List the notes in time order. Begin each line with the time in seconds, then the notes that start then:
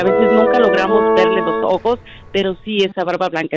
0.00 G#3 B3 E4 E5
0.46 D5
0.85 A3 C#5